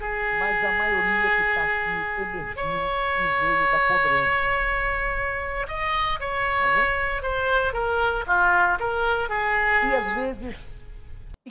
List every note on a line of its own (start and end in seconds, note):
0.00 2.56 G#4
2.56 5.66 C#5
5.68 6.19 D#5
6.19 7.22 C#5
7.22 7.73 C5
7.73 8.25 A#4
8.26 8.78 F4
8.79 9.28 A#4
9.28 10.32 G#4